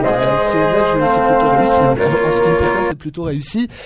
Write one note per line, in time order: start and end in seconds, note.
0.00 0.99 G#3
0.00 0.99 G#4
0.00 1.96 C5
0.00 0.97 D#5
0.99 1.96 A3
0.99 1.96 C4
0.99 1.96 F5
1.96 2.92 A#3
1.96 2.92 F4
1.96 2.92 A#4
1.96 2.92 C#5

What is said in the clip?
bah, euh, c'est là je c'est plutôt réussi. hein. Bah, en, ce qui me concerne, c'est plutôt réussi.